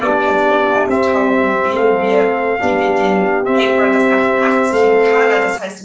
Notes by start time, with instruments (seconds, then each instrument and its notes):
0.00 tuba B3, trombone D4, horn G4, trumpet D5
0.87 tuba C4, trombone C4, trumpet E5
1.72 tuba A3, horn A4, trumpet F5
2.59 tuba B3, trombone D4, horn G4
3.44 trombone C4, tuba C4, trumpet E5
4.71 tuba A3, horn A4, trumpet F5